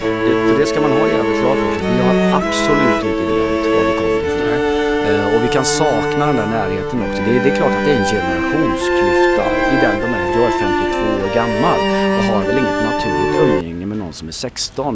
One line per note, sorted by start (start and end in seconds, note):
0.00 0.60 A2
0.00 0.61 A3
0.00 0.61 E4
0.00 1.81 C#5
0.61 1.19 A3
0.61 1.79 E4
0.61 2.42 A4
1.19 1.80 G#3
1.79 2.41 F#3
1.79 2.40 F#4
1.79 2.41 D#5
2.41 2.98 G#3
2.41 4.23 E4
2.41 3.03 B4
2.41 3.01 E5
2.98 4.20 A3
2.98 6.96 A4
2.98 4.23 C#5
4.23 8.18 D4
4.23 5.44 D4
4.23 6.96 F#5
5.44 6.95 D3
6.95 8.16 G3
6.95 8.18 B4
6.95 8.80 G5
8.18 8.79 C4
8.18 8.81 E4
8.18 10.60 C5
8.79 9.40 F4
8.79 9.39 F4
8.79 9.39 A5
9.39 9.99 D#3
9.39 9.99 E4
9.39 10.00 G5
9.99 10.29 F4
9.99 11.20 F4
9.99 11.22 A5
10.31 10.60 E4
10.60 10.90 D4
10.60 13.31 D5
10.90 11.20 C4
11.20 11.51 A#3
11.20 13.02 G4
11.20 12.42 A#5
11.52 11.79 A3
11.79 12.40 G3
12.42 12.99 D4
12.42 13.61 A5
12.99 13.59 D3
12.99 13.61 F#4
13.31 13.61 C5